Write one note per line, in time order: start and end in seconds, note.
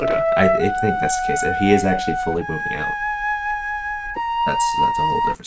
0.00 0.58 E5
0.58 2.37 F#5
2.38 4.14 G#5
4.14 5.33 A#5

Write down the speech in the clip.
Okay. I, I think that's the case. If he is actually fully moving out, that's that's a whole different